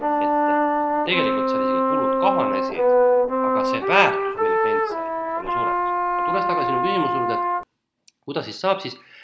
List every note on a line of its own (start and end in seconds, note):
0.00 1.09 D4
1.10 2.74 C4
2.74 3.28 B3
3.28 3.81 C4
3.81 4.35 G4
4.37 4.90 A4
4.90 5.45 E4
5.46 7.63 F4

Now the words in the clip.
et tegelikult seal isegi kulud kahanesid, aga see väärtus, mille klient sai, oli palju suurem, eks ole. aga tulles tagasi sinu küsimuse juurde, et kuidas siis saab, siis